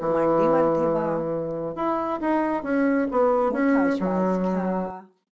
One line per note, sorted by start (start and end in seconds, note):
0.00 1.75 E3
1.75 2.20 E4
2.20 2.63 D#4
2.63 3.07 C#4
3.11 3.52 B3
3.52 3.97 C#4
4.00 4.88 F#3